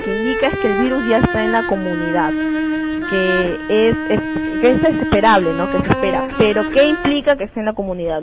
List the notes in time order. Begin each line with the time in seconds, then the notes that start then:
0.00 A4
0.43 G4
0.86 F4
1.73 D#4
3.01 F4
3.49 D#4
5.41 C#4
5.87 C4
6.31 C#4
6.50 D#4
6.73 F4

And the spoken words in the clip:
que indica es que el virus ya está en la comunidad, que es, es- que es esperable, ¿no? Que se espera. Pero ¿qué implica que esté en la comunidad?